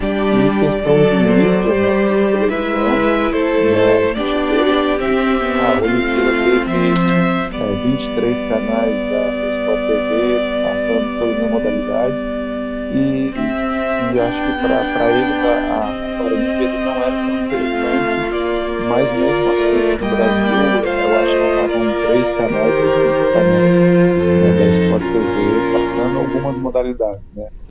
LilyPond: <<
  \new Staff \with { instrumentName = "violin" } { \time 4/4 \tempo 4 = 72 d''2. e''4 | c''4 d''4 e''4 f''4 | e''4 d''2.~ | d''1 |
e''4 g''2 dis''4~ | dis''4 f''4 d''2 | g''4 f''8 dis''8 d''4 c''4~ | c''2 ais'2 | }
  \new Staff \with { instrumentName = "violin" } { \time 4/4 g'4 a'8 c''4. b'4 | a'4 g'2 f'4 | c''4 g'2.~ | g'1~ |
g'1~ | g'4 f'2 ais'4 | dis''8 d''8 c''4 ais'2~ | ais'4 a'4 f'2 | }
  \new Staff \with { instrumentName = "viola" } { \time 4/4 d'4 a'4 g'4 e'4~ | e'4 d'4 c'8 b8 c'4~ | c'4 b2.~ | b1 |
c'4 d'8 c'16 d'4~ d'16 c'4~ | c'2 ais4 f'4 | ais4 f'2 g'4 | f'4. dis'8 cis'2 | }
  \new Staff \with { instrumentName = "cello" } { \time 4/4 g4 fis4 g4 gis4 | a4 b4 c'4 a4 | f4 g2.~ | g1 |
c'4 b2 c'4~ | c'4 a4 ais4. a8 | g4 a4 ais4 dis4 | f4 f,4 ais,2 | }
>>